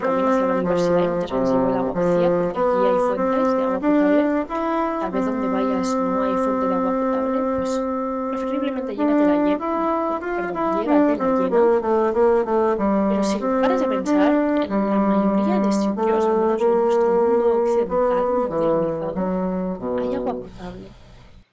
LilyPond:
\new Staff \with { instrumentName = "bassoon" } { \time 4/4 \tempo 4 = 94 c'4 f4 c4 f4 | b4 c'4 d'4 e'4 | c'1~ | c'2 d'4 e'4 |
f'8 e'8 d'8 c'8 ais8 a8 ais8 a8 | g4 c'4 d'4 g4~ | g4 a4 ais2 | b4 e4 fis4 b,4 | }